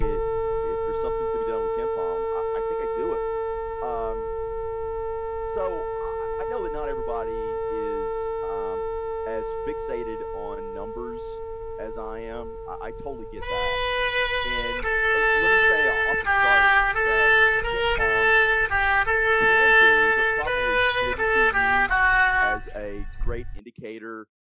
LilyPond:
\new Staff \with { instrumentName = "oboe" } { \time 4/4 \tempo 4 = 85 a'1~ | a'1~ | a'1~ | a'1~ |
a'2. b'4~ | b'4 a'2 g'4 | a'4 ais'8 a'4 g'8 a'4~ | a'4 b'4 a'8 g'8 fis'4 | }